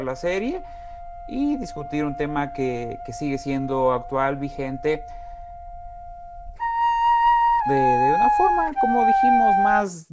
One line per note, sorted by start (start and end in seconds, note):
0.00 6.55 F5
6.59 7.60 A#5
7.60 8.69 G#5
8.75 9.82 G5